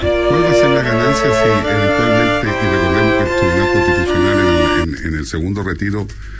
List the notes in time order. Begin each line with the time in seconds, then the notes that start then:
0.00 A#3 F4 D5
0.82 A3 A4 C#5 E5
1.62 D4 D5 F5
2.44 E4 G4 C5 G5
3.24 F4 A5
4.06 D4 D5 A#5